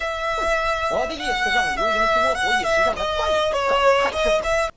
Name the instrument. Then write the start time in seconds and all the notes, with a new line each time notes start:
violin
0.00 E5
1.19 F#5
1.76 E5
2.34 F#5
2.63 E5
2.96 D#5
3.53 C#5
4.12 D#5
4.43 E5